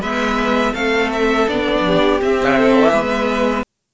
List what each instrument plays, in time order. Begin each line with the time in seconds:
0.00 cello G#3, viola B3, violin B4 E5
0.73 cello A3, viola C4, violin A4 F5
1.12 violin E5
1.47 cello B3, viola D4, violin D5
1.85 violin G4
2.21 cello C4, viola C4, violin E5
2.57 violin A4
2.91 cello G#3, viola B3, violin B4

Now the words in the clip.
All right. Well,